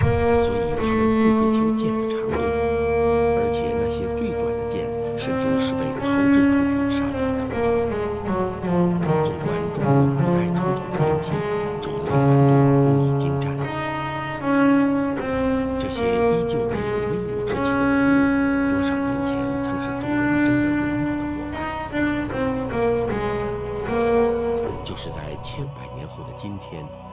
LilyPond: \new Staff \with { instrumentName = "double bass" } { \time 4/4 \tempo 4 = 78 ais4 a2 ais4~ | ais2~ ais8. c'4 cis'16~ | cis'4~ cis'16 c'8 ais8 gis8 fis8 f8 dis16~ | dis16 gis8 cis8 f8 fis8 dis8 gis4 cis16~ |
cis4.~ cis16 dis'4 cis'4 c'16~ | c'8. ais4 gis4 cis'4~ cis'16~ | cis'2 d'2 | dis'8 d'8 c'8 ais8 gis4 ais4 | }